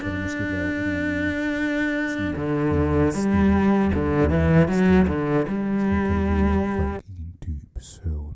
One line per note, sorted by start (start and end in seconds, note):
0.00 2.34 D4
2.35 3.13 D3
3.13 3.91 G3
3.94 4.29 D3
4.29 4.68 E3
4.68 5.06 F#3
5.07 5.46 D3
5.48 6.99 G3